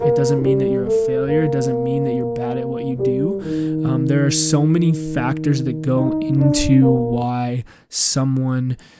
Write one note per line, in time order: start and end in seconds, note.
0.00 0.41 A#3
0.43 0.85 G3
0.85 1.27 A3
1.27 2.97 A#3
2.98 3.41 G3
3.41 5.95 D#3
5.95 6.38 D#4
6.39 6.81 D4
6.81 7.24 A#3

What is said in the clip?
It doesn't mean that you're a failure. It doesn't mean that you're bad at what you do. Um, there are so many factors that go into why someone